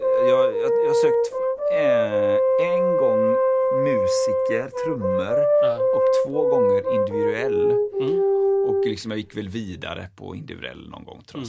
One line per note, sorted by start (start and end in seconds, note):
0.00 0.51 C5
0.51 1.30 A#4
1.31 1.57 C5
1.58 2.10 D5
2.10 4.72 C5
4.72 4.99 B4
5.00 5.26 C5
5.27 5.76 D5
5.76 6.29 C5
6.32 6.83 B4
6.83 7.09 C5
7.10 7.36 A#4
7.37 7.90 G#4
7.92 8.97 G4